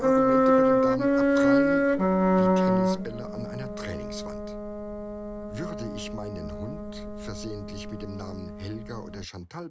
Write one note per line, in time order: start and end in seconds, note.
0.00 0.97 C4
0.97 1.97 C#4
1.98 2.98 F#3
2.98 9.23 G#3